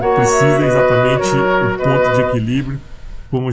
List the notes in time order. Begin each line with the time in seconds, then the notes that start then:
0.00 A#3 F#4 C#5 F#5
0.31 E5
0.60 B3 B4 D#5
1.16 A#4 C#5
1.22 F#3
1.78 B3 B4 D#5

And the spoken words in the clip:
precisa é exatamente o ponto de equilíbrio, como